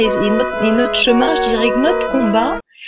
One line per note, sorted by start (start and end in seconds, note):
0.00 0.54 B3
0.00 0.52 F#4
0.00 1.04 B4
0.00 0.50 D#5
0.50 1.06 G#3
0.50 1.04 G#4
0.50 1.02 E5
1.04 1.54 A#3
1.04 2.08 F#4
1.04 1.56 C#5
1.04 1.55 F#5
1.54 1.80 B3
1.54 2.34 B4
1.54 2.07 D#5
1.84 2.08 A#3
2.07 2.60 G#3
2.07 2.60 E4
2.07 2.59 E5
2.34 2.60 A#4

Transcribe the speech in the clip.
et notre, et notre chemin. Je dirais que notre combat,